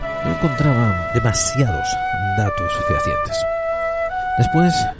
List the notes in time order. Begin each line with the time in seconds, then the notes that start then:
0.01 E5
1.65 F#5
2.45 D5
3.28 E5
4.09 F#5